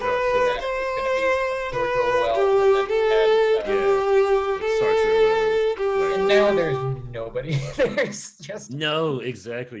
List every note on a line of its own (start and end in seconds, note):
0.00 0.58 B4
0.60 1.72 C5
1.72 2.29 B4
2.34 2.88 G4
2.88 3.61 A4
3.66 4.61 G4
4.61 5.76 A4
5.77 6.92 G4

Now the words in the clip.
Yeah, before sure. that, it was going to be you know George Orwell, and then you had um, yeah. Like Sartre or whatever it was right. And now there's nobody. there's just No, exactly.